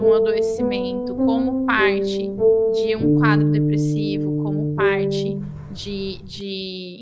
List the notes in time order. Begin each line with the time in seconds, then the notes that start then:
0.00 A3
0.58 B3
1.18 C4
1.78 G3
2.38 A3
2.99 D3
4.77 G3